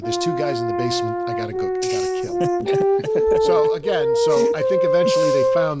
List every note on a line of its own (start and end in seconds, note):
0.01 1.51 F4
1.51 2.27 F#4
2.28 2.64 F4
2.64 3.02 G4
3.04 3.80 A4
3.83 4.57 A#4
4.57 5.71 C5